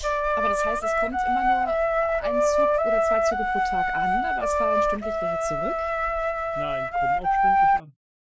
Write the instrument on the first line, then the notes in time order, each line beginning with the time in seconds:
flute
0.02 D5
0.81 E5
1.11 F#5
1.65 E5
2.22 D5
2.77 E5
3.31 F#5
4.40 D5
5.01 E5
6.91 F5
7.23 G5